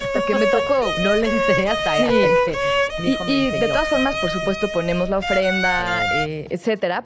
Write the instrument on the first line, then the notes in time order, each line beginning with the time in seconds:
violin
0.00 C#5
0.81 D#5
1.23 C#5
1.66 D#5
2.07 B4
2.53 C#5
2.89 D#5
5.21 F5
5.42 F#5
5.86 F5